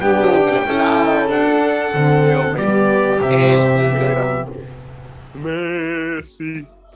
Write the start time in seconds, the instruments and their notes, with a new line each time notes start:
0.00 double bass B3, horn D4, violin G4, trumpet G5
0.65 double bass C#4, horn E4, violin A4
1.27 horn D4, double bass D4, trumpet F#5
1.92 double bass D3, horn C4
2.56 double bass G3, horn B3, violin G4, trumpet D5
3.20 double bass C3, horn C4, trumpet E5
3.85 horn B3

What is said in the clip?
no, creo. Leo Messi, papá. El faraón. Messi.